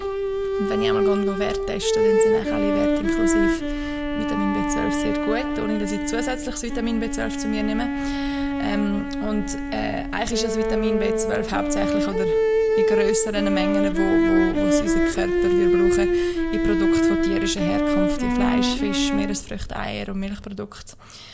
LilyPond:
\new Staff \with { instrumentName = "viola" } { \time 4/4 \tempo 4 = 99 g'2. a'4 | d'4 e'4 d'2~ | d'2. cis'4~ | cis'1~ |
cis'4 a2 d'4 | a'2 d'4 e'4 | d'8 e'8 f'2 e'4~ | e'4 d'4 b4 cis'4 | }